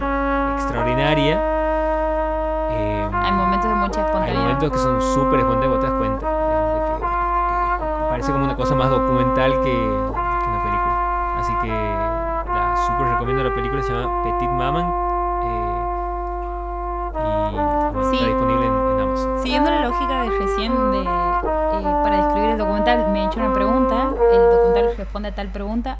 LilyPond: \new Staff \with { instrumentName = "trombone" } { \time 4/4 \tempo 4 = 77 cis'4 dis'2. | f'4 dis'8 cis'8 c'2 | dis'4 f'4 dis'8 cis'8 c'4~ | c'4 f'2 e'4 |
f'4 g'4 f'2~ | f'2 dis'8 d'8 c'4~ | c'4 d'8 f'8 g'8 c'8 f'8 dis'8 | d'4 dis'4 c'4 ais4 | }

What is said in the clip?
extraordinaria, eh, Hay momentos de mucha hay espontaneidad. momentos que son súper espontáneos, vos te das cuenta, digamos, de que eh, parece como una cosa más documental que, que una película. Así que la súper recomiendo la película, se llama Petit Maman. eh, y, y bueno, Sí. está disponible en, en Amazon. Siguiendo la lógica de recién de eh, para describir el documental, me he hecho una pregunta, el documental responde a tal pregunta,